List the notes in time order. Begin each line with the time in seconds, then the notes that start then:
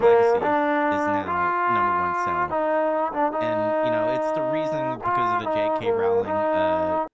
0.00 A#3
0.42 D4
1.26 F4
2.50 D#4
3.12 D4
3.32 D#4
5.03 F4
5.43 D#4
5.82 A#3
6.24 D#4